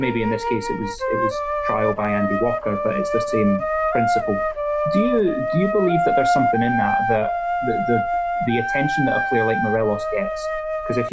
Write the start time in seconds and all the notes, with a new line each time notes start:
0.00 A#4
0.99 C5
1.30 D5
1.96 D#5
2.62 D5
3.59 D#5
3.92 F5
4.20 D#5
4.55 D5
5.24 D#5
5.88 F5
6.52 G5
7.20 F5
8.48 G5
9.79 D#5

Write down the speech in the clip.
maybe in this case it was it was trial by Andy Walker, but it's the same principle. Do you do you believe that there's something in that that the the, the attention that a player like Morelos gets? Because if